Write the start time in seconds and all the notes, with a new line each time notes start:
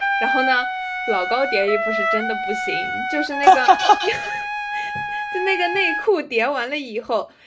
0.00 G5
0.55 F#5
1.66 E5
2.19 F#5
3.30 G#5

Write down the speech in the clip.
然后呢，老高叠衣服是真的不行，就是那个，就那个内裤叠完了以后，